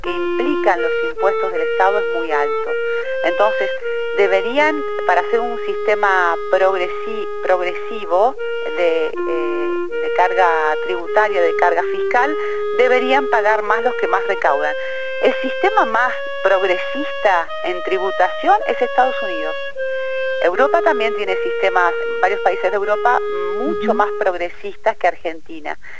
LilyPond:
\new Staff \with { instrumentName = "clarinet" } { \time 4/4 \tempo 4 = 79 f'4 ais'8 a'8 ais'4 a'8 ais'8 | c''4 ais'4 gis'2~ | gis'2. ais'4 | f'4 ais'4. gis'4 g'8 |
gis'2 ais'4 c''4~ | c''4 cis''2 dis''4~ | dis''8 cis''4. c''4 gis'4 | ais'2 gis'2 | }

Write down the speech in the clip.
que implican los impuestos del Estado es muy alto. Entonces, deberían, para hacer un sistema progresivo eh, de, carga tributaria, de carga fiscal, deberían pagar más los que más recaudan. El sistema más progresista en tributación es Estados Unidos. Europa también tiene sistemas, varios países de Europa, mucho más progresistas que Argentina.